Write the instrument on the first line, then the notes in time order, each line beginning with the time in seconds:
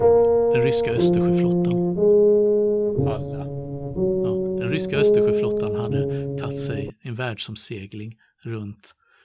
tuba
0.00 A#3
0.97 F3
1.96 G#3
2.97 C#3
3.95 F#3
4.93 G#3
5.89 C#3